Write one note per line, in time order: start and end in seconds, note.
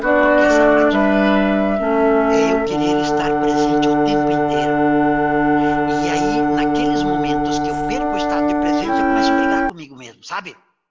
0.00 0.44 B3
0.00 1.78 D4
0.00 0.90 F#4
0.00 0.91 D5
0.47 0.91 A3
0.91 1.79 G3
0.91 1.79 B4
0.91 2.68 E5
1.78 2.65 A3
1.78 2.66 C#4
1.78 9.69 A4
2.65 7.95 D3
2.65 8.81 D4
2.65 8.86 F#5
7.96 8.85 D4
8.81 9.69 C#4
8.81 9.69 E4
8.81 9.69 G5